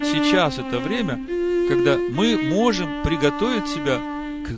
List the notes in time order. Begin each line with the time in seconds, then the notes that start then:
0.00 D4
0.41 C4
1.28 F4
2.14 D#4
2.58 D4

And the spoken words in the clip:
сейчас это время, когда мы можем приготовить себя к